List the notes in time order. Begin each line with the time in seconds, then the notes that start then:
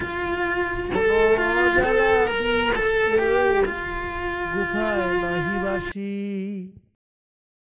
0.00 F4
0.94 A4
1.37 F4
1.83 A4
2.27 A#4
2.75 A4
3.18 G4
3.65 F4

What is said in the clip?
কোন জ্বালা বিষ এ গুফায় নাহিবাসি